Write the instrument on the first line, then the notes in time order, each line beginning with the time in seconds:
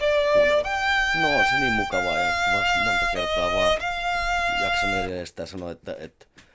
violin
0.00 D5
0.64 G5
1.91 F5
3.15 D#5
3.79 F5